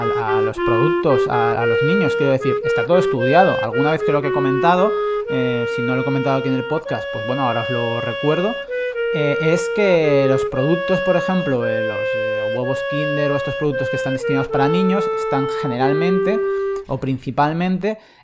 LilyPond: \new Staff \with { instrumentName = "clarinet" } { \time 4/4 \tempo 4 = 114 gis'8 g'8 f'4 g'8 gis'8 ais'4~ | ais'8 gis'8 ais'8 g'8 c''4 ais'8 gis'8 | fis'4 gis'4 ais'2~ | ais'4 cis''2.~ |
cis''8 b'8 ais'2 gis'4 | cis''2 c''2 | cis''2 c''4 ais'8 a'8~ | a'2 g'2 | }